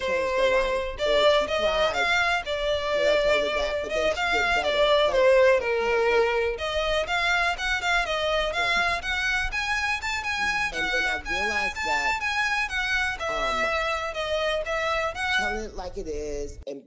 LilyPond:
\new Staff \with { instrumentName = "violin" } { \time 4/4 \tempo 4 = 123 c''2 d''4 dis''4 | f''4 d''2. | dis''8 f''4 d''4 c''4 ais'8~ | ais'4. dis''4 f''4 fis''8 |
f''8 dis''4 f''4 fis''4 gis''8~ | gis''8 a''8 gis''4 fis''4 gis''4 | a''4 gis''4 fis''4 e''4~ | e''4 dis''4 e''4 fis''4 | }